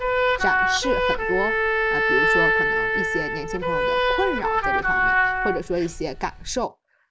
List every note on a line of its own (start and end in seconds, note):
0.00 0.39 B4
0.39 0.79 F#4
0.82 1.17 B4
1.17 3.59 A4
3.61 4.41 B4
4.43 4.62 A4
4.62 4.82 G4
4.82 5.62 F#4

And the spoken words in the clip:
展示很多啊、比如说可能一些年轻朋友的困扰在这方面，或者说一些感受。